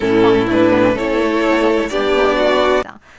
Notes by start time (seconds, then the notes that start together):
0.00 A2 C#4 E4 A4
0.49 D4 B4
0.94 A3 E4 A4 C#5
1.89 B3 D4 G4 D5
2.36 F#4